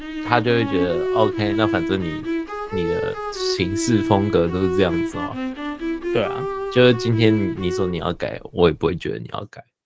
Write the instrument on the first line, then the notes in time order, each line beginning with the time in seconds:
viola
0.00 D#4
0.45 C#4
0.88 F#4
1.32 E4
2.01 D#4
2.24 E4
2.47 G#4
2.69 A4
3.14 G#4
3.35 F#4
3.57 E4
4.48 F#4
4.88 E4
5.13 D4
5.31 C4
5.56 D4
5.79 E4
6.02 F4
6.22 G4
6.91 F#4
7.12 E4
7.57 F#4